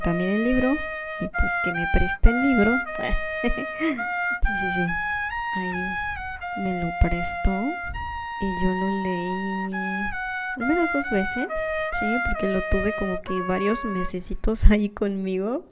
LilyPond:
\new Staff \with { instrumentName = "trumpet" } { \time 4/4 \tempo 4 = 136 dis''2. f''4 | g''4 f''4. dis''4.~ | dis''4 f''4 g''4 gis''4 | ais''4 gis''4 fis''8 f''4.~ |
f''2 ais''2~ | ais''2 gis''4 fis''4 | f''4 fis''4 dis''4 f''4 | dis''2 cis''2 | }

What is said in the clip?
también el libro, y pues que me preste el libro. sí, sí, sí. Ahí me lo prestó y yo lo leí al menos dos veces, sí, porque lo tuve como que varios mesecitos ahí conmigo.